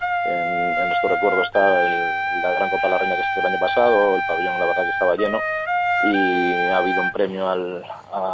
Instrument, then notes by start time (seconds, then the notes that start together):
trumpet
0.00 F5
1.53 G5
5.17 D#5
5.66 F5
6.12 G5